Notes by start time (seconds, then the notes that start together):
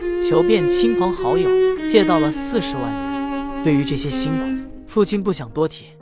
0.00 F4
1.18 F#4
1.76 D#4
2.33 C#4
4.09 C4